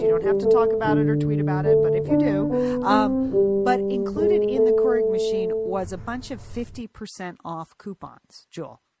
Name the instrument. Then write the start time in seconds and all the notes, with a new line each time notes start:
tuba
0.00 A3
0.22 G3
0.42 A3
0.84 D3
1.63 A3
2.08 D4
2.49 B3
2.88 C4
3.31 G3
4.15 G#3
4.54 A3